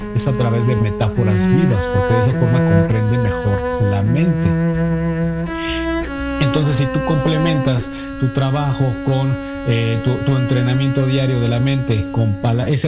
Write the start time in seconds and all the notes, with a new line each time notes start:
0.00 G#3
1.15 F#3
1.72 B3
2.32 E3
2.90 B3
4.05 E3
5.46 E4
6.06 C#4
6.62 C4
7.80 C#4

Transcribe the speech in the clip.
es a través de metáforas vivas, porque de esa forma comprende mejor la mente. Entonces, si tú complementas tu trabajo con eh, tu, entrenamiento diario de la mente, ese